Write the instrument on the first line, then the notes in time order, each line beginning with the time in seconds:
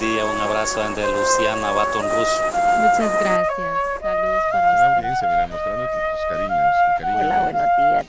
flute
0.00 C#5
1.01 C5
1.51 C#5
2.01 D#5
2.52 F5
3.00 D#5
3.49 C#5
4.01 D#5
4.51 F5
5.01 F#5
5.21 F5
5.49 D#5
6.49 F5
7.00 F#5
7.52 F5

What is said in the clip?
día, un abrazo desde Luciana Baton Rouge. Muchas gracias. Saludos para En la audiencia, mira, mostrando tus cariños. El cariño Hola, de- buenos días,